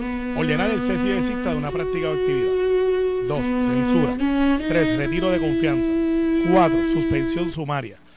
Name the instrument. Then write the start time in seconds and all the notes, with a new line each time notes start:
viola
0.00 B3
1.68 F#4
3.36 B3
4.19 C#4
4.59 D#4
5.03 E4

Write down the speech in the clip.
Ordenar el cese y desista de una práctica o actividad. 2. Censura. 3. Retiro de confianza. 4. Suspensión sumaria.